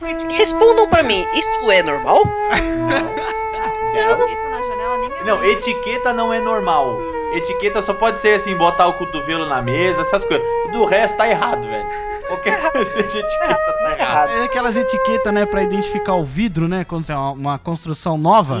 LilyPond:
\new Staff \with { instrumentName = "flute" } { \time 4/4 \tempo 4 = 118 e'2 a'2 | gis'4 e'4 a'2~ | a'4 b'4 cis''4 b'4~ | b'2 ais'8 b'8 cis''4~ |
cis''2. c''4 | ais'4 gis'2. | cis''2 dis''4. cis''8~ | cis''8 c''16 ais'16 c''4 gis'2 | }